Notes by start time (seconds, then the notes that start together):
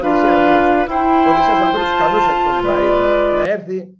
0.00 D4 F4 B4 F5
0.86 E4 C5 G5
1.74 F4 A5
2.62 G#3 B4 D5